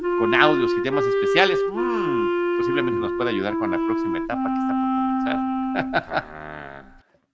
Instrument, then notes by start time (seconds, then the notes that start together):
clarinet
0.00 F4
0.87 G4
1.74 F4
3.45 E4
4.28 C4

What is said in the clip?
con audios y temas especiales. Mm, posiblemente nos pueda ayudar con la próxima etapa que está por comenzar. Ah,